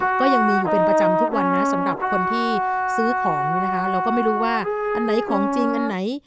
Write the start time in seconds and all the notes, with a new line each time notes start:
0.00 F#4
0.65 D#4
1.31 C#4
2.00 F#4
4.63 G#4
5.27 C#4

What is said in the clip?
ก็ยังมีอยู่เป็นประจำทุกวันนะสำหรับคนที่ซื้อของนี่นะคะ เราก็ไม่รู้ว่าอันไหนของจริงอันไหน